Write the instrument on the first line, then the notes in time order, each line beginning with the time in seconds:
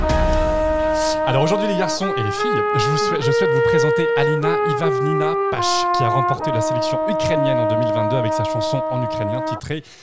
trombone
0.01 D#4
2.01 G4
2.39 G#4
3.20 A#4
4.42 G#4
4.81 G4
5.56 F4
6.40 D#4